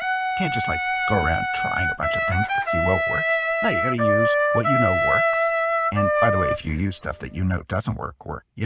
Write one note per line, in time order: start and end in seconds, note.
0.00 1.98 F#5
2.01 2.31 E5
2.31 2.47 F#5
2.48 2.65 G5
2.66 3.98 E5
3.98 4.63 D5
4.63 5.95 E5
5.95 6.61 D5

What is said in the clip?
You can't just like go around trying a bunch of things to see what works. No, you got to use what you know works. And by the way, if you use stuff that you know doesn't work or you